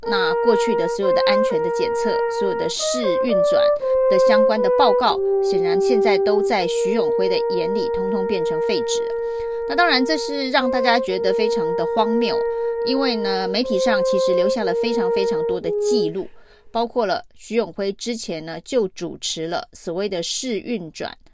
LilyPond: \new Staff \with { instrumentName = "horn" } { \time 4/4 \tempo 4 = 119 ais'2 c''4 ais'4~ | ais'4. dis''8 c''8 d''4 c''8~ | c''4 b'4 g'2~ | g'4 ais'2.~ |
ais'1~ | ais'4 c''4 ais'2~ | ais'2. c''4~ | c''4 ais'2 gis'4 | }